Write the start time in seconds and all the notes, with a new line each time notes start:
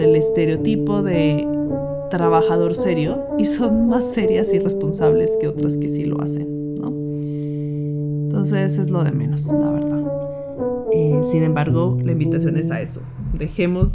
0.00 A3
0.56 D3
1.12 D4
1.69 C#4
2.20 A3
2.77 B3
3.06 C#4
3.29 D4
3.61 C#4
3.87 B3
4.20 A3
4.45 G3
4.98 A3
5.54 D3
9.47 D4
10.02 C#4
10.58 B3
10.85 A3
11.10 B3
11.68 B2
12.22 E3